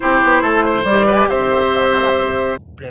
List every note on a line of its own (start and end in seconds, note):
0.00 0.23 C4
0.00 0.83 E4
0.00 0.42 G4
0.00 0.85 C5
0.23 0.41 B3
0.41 0.83 A3
0.41 0.64 A4
0.65 1.06 C5
0.83 1.26 G3
0.83 1.28 D5
0.90 2.58 G4
1.06 1.28 B4
1.28 2.58 C4
1.28 2.58 C5
1.28 2.58 E5